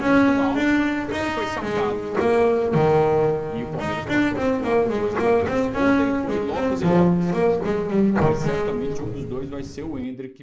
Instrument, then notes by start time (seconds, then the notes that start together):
double bass
0.00 C#4
0.55 D4
1.11 D#4
1.62 G#3
2.20 A#3
2.74 D#3
3.79 D#4
4.08 D4
4.36 C4
4.63 A#3
4.89 G#3
5.19 A#3
5.47 C4
5.73 C#4
6.27 G#3
6.54 C4
6.82 F3
7.33 A#3
7.64 G#3
7.90 G3
8.20 D#3
8.44 G#3